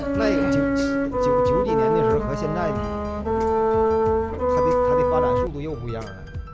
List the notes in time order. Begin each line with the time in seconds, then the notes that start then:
0.00 C#4
1.11 B3
1.65 A3
2.17 G#3
3.23 A3
4.38 B3